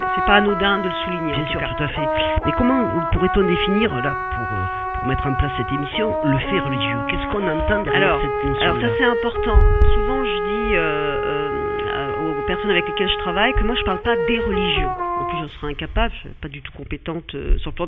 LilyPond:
\new Staff \with { instrumentName = "trombone" } { \time 4/4 \tempo 4 = 124 fis'4 e'2. | dis'4 e'4. fis'8 gis'4 | fis'1~ | fis'16 dis'4 cis'2 dis'8.~ |
dis'16 gis'2 ais'4 gis'8.~ | gis'1~ | gis'1~ | gis'4 ais'4 gis'8 fis'8 f'4 | }